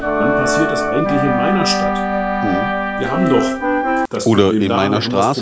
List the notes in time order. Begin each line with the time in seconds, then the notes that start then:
0.00 D3 A3 F#4 D5
1.02 G3 B3 G4
3.05 C4 E5
3.59 B3 D4 G5
3.82 C4 E4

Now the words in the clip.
Wann passiert das eigentlich in meiner Stadt? Mhm. Wir haben doch das Oder Problem in da, meiner das Straße.